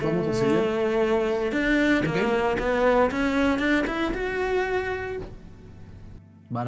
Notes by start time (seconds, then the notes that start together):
0.00 A3
1.51 D4
2.05 A#3
2.59 B3
3.10 C#4
3.58 D4
3.87 E4
4.14 F#4